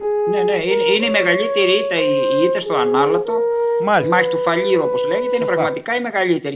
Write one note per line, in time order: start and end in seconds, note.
0.00 0.63 G#4
0.66 0.98 A#4
0.98 1.96 C#5
1.96 2.61 C5
2.62 3.24 G#4
3.24 3.90 A#4
3.95 5.85 B4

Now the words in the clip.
Ναι, ναι, είναι, είναι η μεγαλύτερη ήττα, η ήττα στο ανάλατο Μάλιστα. Η μάχη του Φαλήρου, όπως λέγεται, είναι πραγματικά η μεγαλύτερη.